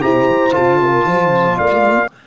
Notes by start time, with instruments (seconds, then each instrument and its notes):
0.00 tuba E4, trombone G4, horn C5, trumpet A#5
0.51 trombone F4, tuba F4, trumpet A5
0.82 horn A#4
1.05 tuba F3, horn C5
1.57 tuba A#3, horn D5, trumpet F5